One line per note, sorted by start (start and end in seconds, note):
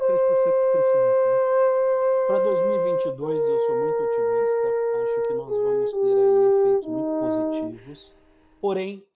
0.00 3.18 C5
3.22 5.47 A#4
5.47 5.91 G#4
5.91 6.82 G4
6.82 7.73 D#4